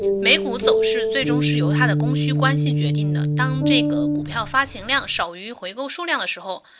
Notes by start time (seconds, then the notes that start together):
0.00 G3
0.61 A3
1.21 D3
3.61 D4